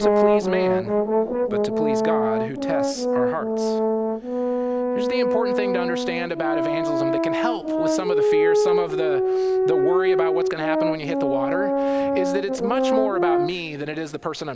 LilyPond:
\new Staff \with { instrumentName = "horn" } { \time 4/4 \tempo 4 = 142 gis4 fis4 gis8 a8 b8 gis8 | a2 cis'4 b4 | a2 b2~ | b2. e'4~ |
e'2 dis'4 gis'4~ | gis'4 fis'2.~ | fis'4 dis'4 cis'2~ | cis'4. c'16 ais16 c'4 f'4 | }